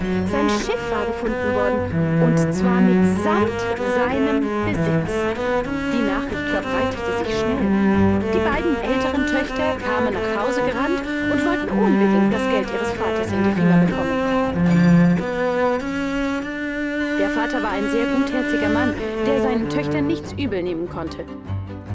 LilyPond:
\new Staff \with { instrumentName = "cello" } { \time 4/4 \tempo 4 = 95 fis8 gis8 ais4 b4 e4 | fis4 gis8 ais8 b8 a8 gis8 e8 | a8 b8 cis'4 d'8 c'8 ais8 a8 | g4 a8 ais8 c'8 d'8 c'8 b8 |
a8 b8 cis'8 d'4 g4 c'8 | ais8 a8 g8 f8 c'4 f4 | b4 cis'4 d'2 | cis'4 d'4 a4 d4 | }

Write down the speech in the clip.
Sein Schiff war gefunden worden und zwar mitsamt seinem Besitz. Die Nachricht verbreitete sich schnell. Die beiden älteren Töchter kamen nach Hause gerannt und wollten unbedingt das Geld ihres Vaters in die Finger bekommen. Der Vater war ein sehr gutherziger Mann, der seinen Töchtern nichts übel nehmen konnte.